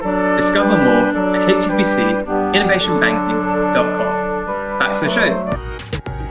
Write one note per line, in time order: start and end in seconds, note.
0.00 0.58 F#3
0.00 2.25 D4
0.00 0.56 A4
0.00 0.57 D5
0.57 1.14 G3
0.57 1.13 G4
0.57 1.12 B4
1.13 1.69 F#3
1.13 1.67 A4
1.13 1.69 D5
1.67 2.25 G3
1.67 2.23 G4
1.67 2.24 B4
2.25 2.83 G2
2.25 2.80 B3
2.25 5.56 D4
2.25 2.80 G4
2.80 4.46 D3
2.80 4.47 F#3
2.80 4.46 A4
4.46 5.01 G3
4.46 5.29 B4
5.01 5.56 F#3
5.01 5.56 A3
5.29 5.43 C5
5.45 5.56 D5